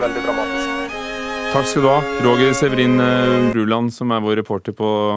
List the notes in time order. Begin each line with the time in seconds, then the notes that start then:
0.00 A#3 C#4 C#5 F#5
0.88 C4 G#4 D#5 G#5
1.76 C#4 C#5 F5
2.66 G#3 C5 D#5
3.10 F#4